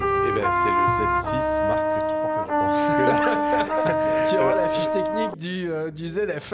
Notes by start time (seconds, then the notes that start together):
0.00 G4
0.42 F4
1.24 D#4
2.48 D4
3.68 D#4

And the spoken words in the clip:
Eh ben, c'est le Z6 Mark III, je pense que là. Qui aura la fiche technique du, euh, du ZF.